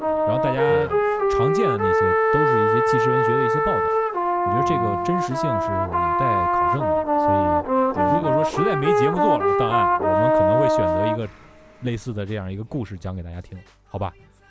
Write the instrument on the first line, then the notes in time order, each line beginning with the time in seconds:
trombone
0.00 D#4
0.56 A#4
0.90 G#4
1.18 G4
1.78 A4
4.13 F4
5.30 E4
5.92 F4
6.79 D#4
7.05 D4
7.65 C4
7.95 D4
8.22 D#4
8.56 G4
8.83 G#4
9.15 D4
9.39 G4
9.71 F4
10.02 D#4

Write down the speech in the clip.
然后大家常见的那些都是一些纪实文学的一些报道。我觉得这个嗯真实性是有待考证的，所以，如果说实在没节目做了，档案我们可能会选择一个类似的这样一个故事讲给大家听，好吧？